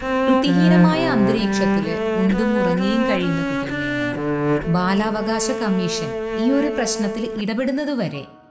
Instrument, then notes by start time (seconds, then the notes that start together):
cello
0.01 C4
0.46 F3
0.91 C3
1.38 G3
1.83 A3
2.33 B3
2.78 C4
3.21 C#4
3.69 D4
4.15 D3
4.62 A3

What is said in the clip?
വൃത്തിഹീനമായ അന്തരീക്ഷത്തിൽ ഉണ്ടും ഉറങ്ങിയും കഴിയുന്ന കുട്ടികളെയാണ്. ബാലാവകാശ കമ്മീഷൻ ഈ ഒരു പ്രശ്നത്തിൽ ഇടപെടുന്നതുവരെ